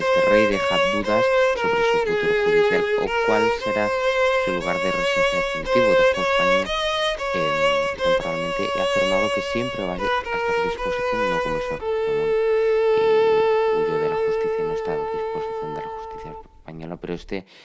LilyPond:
\new Staff \with { instrumentName = "violin" } { \time 4/4 \tempo 4 = 117 c''4 cis''4 c''4 ais'4 | gis'2 ais'4 c''4~ | c''4 cis''2 c''4 | cis''4 dis''4 cis''4. c''8 |
cis''2.~ cis''8 b'8 | ais'4 b'2 a'4~ | a'1~ | a'1 | }